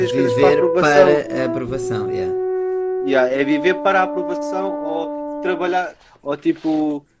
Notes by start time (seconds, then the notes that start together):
0.00 B4
0.80 A4
1.22 E4
1.66 F#4
3.33 D4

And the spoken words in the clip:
é as coisas para a aprovação para a aprovação. Yeah. Yeah, é viver para a aprovação ou trabalhar, ou tipo,